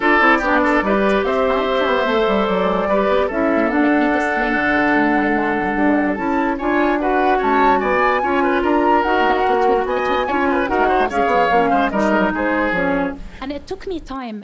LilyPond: <<
  \new Staff \with { instrumentName = "flute" } { \time 4/4 \tempo 4 = 146 d''2. e''4~ | e''2 d''2 | e''4 fis''2.~ | fis''2. a''4 |
gis''4 fis''4 a''4 gis''4~ | gis''4 ais''4 fis''2 | gis''2 fis''4 f''4~ | f''4 dis''4 c''4 cis''4 | }
  \new Staff \with { instrumentName = "oboe" } { \time 4/4 a'4 g'8 a'8 b'4 c''4~ | c''2. b'4 | a'1~ | a'1 |
cis''4 b'4 cis''4 d''4 | cis''8 b'8 ais'2. | dis''4 cis''8 b'8 ais'8 c''8 cis''4~ | cis''8 c''8 ais'4 gis'2 | }
  \new Staff \with { instrumentName = "clarinet" } { \time 4/4 f'8 e'8 d'4 g'2~ | g'4 a'2 g'4 | e'4 d'2.~ | d'2. e'4 |
f'4 fis'2. | f'2 fis'2~ | fis'4 f'4 fis'4 gis'4 | cis'4 dis'2 cis'4 | }
  \new Staff \with { instrumentName = "bassoon" } { \time 4/4 d'8 c'8 b4 g4 c'4~ | c'8 b8 a8 g8 fis4 g8 b8 | cis'4 d'2 d4~ | d2 d'4 cis'4 |
d'2 cis'4 b4 | cis'4 d'4 dis'4 ais4 | b4 cis'4 dis'4 cis'8 b8 | ais8 gis8 g4 gis4 f4 | }
>>